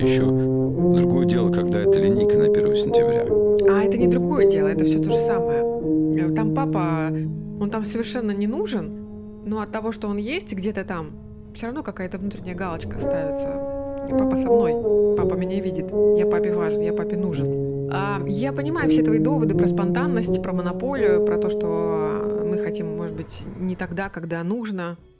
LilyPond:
\new Staff \with { instrumentName = "tuba" } { \time 4/4 \tempo 4 = 83 c4 f4. g8 gis4 | ais8 gis8 g8 f8 g8 dis8 ais4 | dis2 gis2~ | gis1~ |
gis2 cis'4. c'8 | ais8 gis8 fis4 gis2 | cis2 dis4 f4 | fis4 gis2. | }